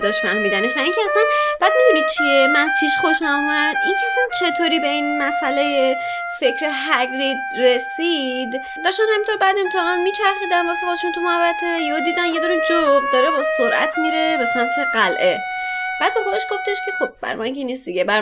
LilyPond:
\new Staff \with { instrumentName = "trumpet" } { \time 4/4 \tempo 4 = 112 dis''2 d''4 dis''4 | f''4 g''4 gis''4 g''4 | f''1 | g''1~ |
g''2 gis''2~ | gis''2 f''4 dis''4 | cis''4 dis''4 f''2 | fis''1 | }